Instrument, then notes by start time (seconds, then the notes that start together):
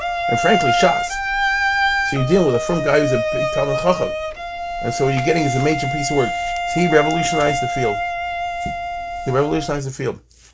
violin
0.00 F5
1.09 G5
2.15 D#5
4.35 F5